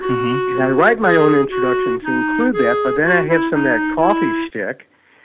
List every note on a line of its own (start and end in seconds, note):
0.00 0.97 F#4
1.01 1.48 G#4
1.48 1.98 F#4
2.02 2.50 D#4
2.50 3.00 G#4
3.03 3.26 F#4
3.26 3.51 E4
3.51 3.97 D#4
3.97 4.47 E4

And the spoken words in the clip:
Mm-hmm. And I write my own introduction to include that, but then I have some of that coffee shtick,